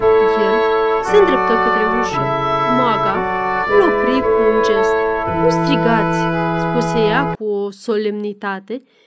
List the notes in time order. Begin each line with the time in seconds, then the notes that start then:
0.00 A3 E4 A4 C#5
1.03 F#3 F#4 D5
2.11 C#3 E4 E5
3.12 F#3 F#4 D5
3.66 G#3 E4 B4
4.21 A3 C#5
4.73 A4
5.26 E3 B4
6.30 G#4